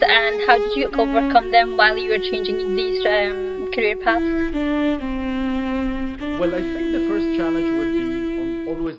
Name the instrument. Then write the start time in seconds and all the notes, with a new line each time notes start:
viola
0.00 G#4
0.92 C#4
1.40 F#4
4.06 E4
4.53 D4
4.99 C4
6.20 D4
6.41 E4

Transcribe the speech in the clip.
and how did you overcome them while you were changing these um, career paths? Well, I think the first challenge would be on always